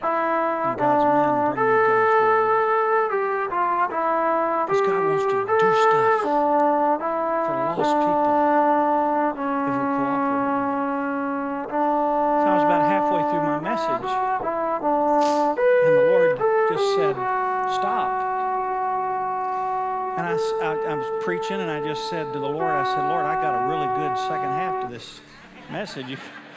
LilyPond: \new Staff \with { instrumentName = "trombone" } { \time 4/4 \tempo 4 = 77 e'4 d'4 a'2 | g'8 f'8 e'4 g'4 a'4 | d'4 e'4 d'2 | cis'2. d'4~ |
d'4. e'8 fis'8 e'8 d'4 | b'4 a'8 g'8 fis'2~ | fis'2 a'2~ | a'4 fis'2. | }